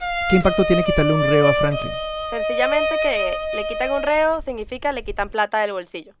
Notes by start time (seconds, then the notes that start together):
0.00 F5
0.44 D#5
0.85 D5
1.71 D#5